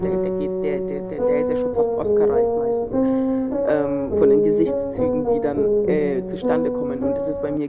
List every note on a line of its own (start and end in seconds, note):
0.00 1.17 F#3
1.18 1.74 B3
1.74 2.02 A#3
2.02 2.31 G#3
2.31 2.90 A#3
2.92 3.50 C4
3.51 4.09 C#4
4.10 4.65 G#3
4.65 4.94 C#4
4.98 5.24 B3
5.24 5.53 A#3
5.56 5.85 G#3
5.85 6.42 F#3
6.42 7.00 B3
7.00 7.57 C#4